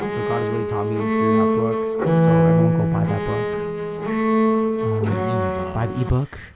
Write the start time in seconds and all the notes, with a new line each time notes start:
0.00 G#3
0.99 A3
2.05 E3
3.06 G#3
4.06 A3
5.08 F#3